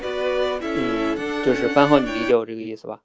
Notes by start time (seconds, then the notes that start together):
0.00 B3 F#4 B4 D5
0.60 C#4 E4 A4 E5
1.16 D4 F#5
1.45 C#4
1.75 D4 D5
2.04 E4 C#5 G5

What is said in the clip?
嗯，就是番号，你理解我这个意思吧？